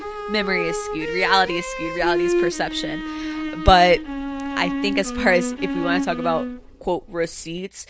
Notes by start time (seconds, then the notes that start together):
0.00 G#4
1.01 A#4
1.48 C5
2.02 F4
2.51 D#4
4.05 C#4
5.04 B3
5.58 C#4
6.06 B3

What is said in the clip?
memory is skewed, reality is skewed, reality is perception. But I think as far as if we want to talk about quote receipts,